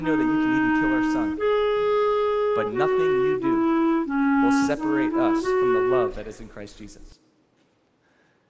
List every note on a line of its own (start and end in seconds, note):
0.00 1.36 D#4
1.37 2.72 G#4
2.72 3.39 F#4
3.39 4.05 E4
4.05 4.73 C#4
4.76 5.10 D#4
5.10 5.41 E4
5.41 6.09 F#4